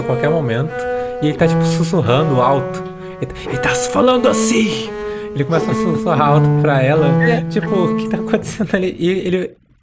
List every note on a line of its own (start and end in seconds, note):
0.00 0.68 A#3
0.68 1.38 B3
1.39 2.06 E3
2.06 3.46 F#3
3.51 4.16 B3
4.16 4.85 A3
4.85 5.55 G#3
5.58 6.25 A3
6.25 6.95 D3
6.96 7.66 E3
7.66 8.35 A3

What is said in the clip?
a qualquer momento. E ele tá, tipo, sussurrando alto. Ele, tá- ele tá falando assim! Ele começa a sussurrar alto pra ela. É. Tipo, o que tá acontecendo ali? E ele,